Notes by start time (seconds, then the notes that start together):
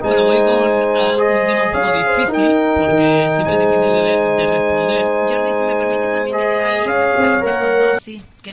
0.00 G#3 D#4 C5 G#5
1.17 G#4 D#5
1.72 C#4 C#5 F5
2.05 C5
2.27 D#4 A#4 G5
2.88 D#3
3.44 G#3 C5 G#5
6.31 G#4 D#5
6.85 C#4 C#5 F5
7.16 C4
7.40 A#3 A#4 F#5